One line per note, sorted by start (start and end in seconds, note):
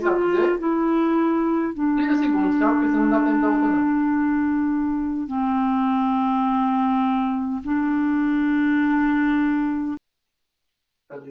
0.00 0.58 F4
0.58 1.74 E4
1.74 5.27 D4
5.27 7.62 C4
7.63 9.97 D4